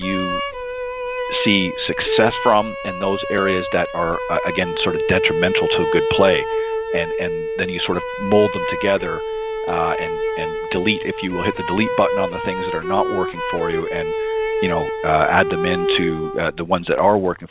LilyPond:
\new Staff \with { instrumentName = "violin" } { \time 4/4 \tempo 4 = 117 cis''4 b'2. | a'8 b'8 cis''2. | b'4 a'2.~ | a'2.~ a'8 b'8~ |
b'4. a'2~ a'8~ | a'2 b'8 ais'8 b'4 | ais'4 fis'4 b'8 a'16 g'16 a'4~ | a'2 g'2 | }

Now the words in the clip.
you see success from and those areas that are uh, again sort of detrimental to a good play. And and then you sort of mold them together uh, and and delete if you will hit the delete button on the things that are not working for you and you know uh, add them into uh, the ones that are working